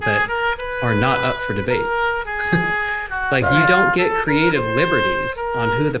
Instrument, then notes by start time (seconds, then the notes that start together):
oboe
0.00 G#4
0.28 A#4
0.58 B4
1.68 A#4
2.25 G#4
3.09 F#4
3.41 F4
3.97 A4
4.26 A#4
4.54 C5
5.36 A#4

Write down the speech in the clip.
that are not up for debate right Like right. you don't get creative liberties on who the